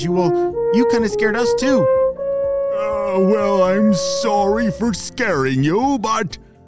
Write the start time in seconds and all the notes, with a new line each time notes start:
0.00 F4
0.53 A#4
1.08 G#4
1.34 A#4
1.60 C5
2.16 C#5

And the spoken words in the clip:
you. Well, you kind of scared us too. Uh, well, I'm sorry for scaring you, but